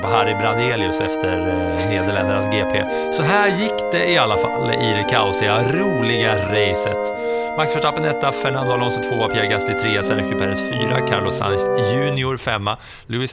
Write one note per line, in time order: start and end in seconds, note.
0.00 0.75 A#3
0.00 0.74 D4
0.00 2.14 A#4
0.00 0.74 F5
0.75 4.31 D#4
0.75 1.44 D#4
0.75 2.14 G5
1.44 2.16 D4
2.14 2.87 C4
2.14 2.86 C5
2.14 2.86 G#5
2.86 3.58 A#3
2.86 3.59 G4
2.86 3.57 G5
3.58 4.29 G#3
3.58 4.29 C5
3.58 5.02 F5
4.29 5.02 A#3
4.29 5.74 D4
4.29 4.64 A#4
4.64 5.00 G#4
5.02 5.74 B3
5.02 6.46 G4
5.02 5.73 G5
5.73 6.09 C4
5.73 7.87 D#4
5.73 6.44 D#5
6.09 6.45 A#3
6.46 7.14 G#3
6.46 7.16 C5
6.46 8.60 F5
7.14 8.57 A#3
7.14 8.23 A#4
7.87 9.99 D4
8.24 8.59 G#4
8.58 10.01 B3
8.58 10.75 G4
8.58 9.28 G5
9.28 9.99 F5
9.99 10.70 G3
9.99 10.75 C4
9.99 11.42 D#5
10.74 11.42 C3
10.74 11.45 A3
10.74 11.46 F#4
11.42 12.14 G3
11.42 12.17 B3
11.42 12.18 G4
11.42 12.19 D5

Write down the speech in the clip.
på Harry Brandelius efter eh, Nederländernas GP. Så här gick det i alla fall i det kaosiga, roliga racet. Max Verstappen etta, Fernando Alonso tvåa, Pierre Gasly trea, Sergio Perez fyra, Carlos Sainz Junior femma, Lewis